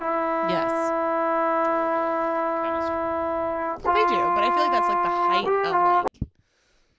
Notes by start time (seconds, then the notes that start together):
0.00 E4
3.85 F4
5.45 G4
5.71 F4